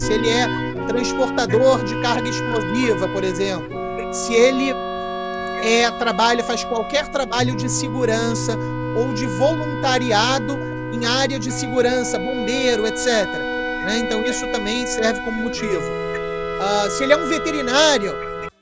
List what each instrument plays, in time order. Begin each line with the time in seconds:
0.00 tuba B2, clarinet D#4, viola F#4, oboe B4
0.73 tuba F#3, clarinet C#4, oboe A#4
1.47 tuba B2, clarinet D#4, oboe B4
3.69 tuba F#3, clarinet A#3, oboe C#5
7.38 tuba B2, oboe B4
7.45 clarinet D#4
11.47 viola B4, oboe F#5
11.84 tuba B3
15.53 tuba E3, clarinet G#4, oboe E5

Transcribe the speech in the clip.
Se ele é transportador de carga explosiva, por exemplo, se ele é trabalha, faz qualquer trabalho de segurança ou de voluntariado em área de segurança, bombeiro, etc. Né? Então isso também serve como motivo. Uh, se ele é um veterinário,